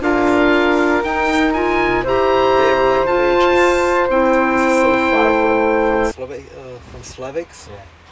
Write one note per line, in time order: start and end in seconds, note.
0.00 1.02 D4
0.00 1.02 F4
0.00 2.03 A#4
0.00 1.03 F5
1.03 2.04 D#4
1.03 1.53 D#4
1.03 1.53 G5
1.53 2.04 F4
1.53 2.04 G#5
2.03 3.06 E4
2.03 3.07 G4
2.03 6.09 C5
2.03 3.06 A#5
3.06 4.08 F4
3.06 4.07 A5
4.08 5.10 C4
4.08 6.11 E4
4.08 6.11 G5
5.11 6.11 A3